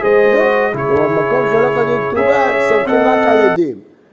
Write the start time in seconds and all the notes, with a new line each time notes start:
0.00 G#3 G#4 C5 D#5
0.38 F#4
0.73 C#3 E4 G#4 C#5
2.14 C#4 G#4 C#5 E5
2.85 C4 A4 D#5 F#5